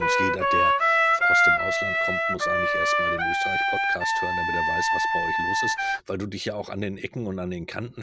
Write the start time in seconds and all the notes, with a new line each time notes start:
0.00 B4
0.39 C#5
0.79 E5
1.20 F5
1.58 E5
2.39 D5
3.18 G5
3.99 A5
5.77 G5